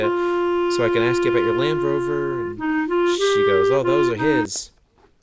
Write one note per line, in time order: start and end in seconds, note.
0.00 2.56 F4
2.56 2.87 D#4
2.87 3.17 F4
3.17 3.80 G4
3.80 4.12 F4
4.15 4.45 D#4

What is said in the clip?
Uh, so I can ask you about your Land Rover. And she goes, Oh, those are his.